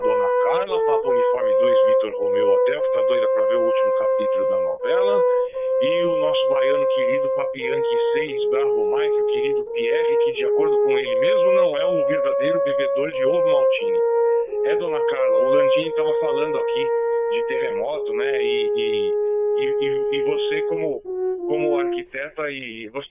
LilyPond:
\new Staff \with { instrumentName = "horn" } { \time 4/4 \tempo 4 = 87 b'4 a'8 b'8 c''4 b'4 | c''2. b'4 | c''2. ais'4 | gis'2 ais'4 gis'4 |
c''4 cis''2 c''4 | ais'4 gis'8 ais'8 c''4 ais'4~ | ais'2 gis'2~ | gis'2~ gis'8 fis'8 f'4 | }